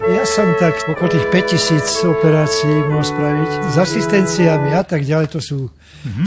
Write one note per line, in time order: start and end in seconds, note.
0.00 0.97 A3
0.00 0.95 A4
0.00 0.97 C#5
0.00 0.95 E5
0.95 1.93 G#3
0.95 2.90 E4
0.95 1.94 B4
0.95 1.92 D5
1.93 2.89 A3
1.93 3.86 A4
1.93 2.89 C#5
2.89 3.84 D3
2.89 3.87 F#4
2.89 4.82 B4
3.84 4.81 E3
3.84 4.35 E4
3.84 4.82 G#4
4.35 4.82 D4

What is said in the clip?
Ja som tak okolo tých 5000 operácií mohol spraviť. S asistenciami a tak ďalej, to sú mm-hmm.